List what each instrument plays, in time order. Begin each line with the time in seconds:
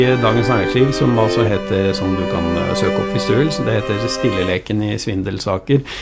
0.00 cello B3, viola D4, violin G4 G5
0.76 cello C4, viola D#4, violin D#5
1.13 viola F4, violin A4
1.50 cello G3, viola G4, violin B4 D5
3.77 cello C4, violin C5 D#5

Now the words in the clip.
Dagens Næringsliv, som altså heter, som du kan eh, søke opp hvis du vil, det heter 'Stilleleken i svindelsaker',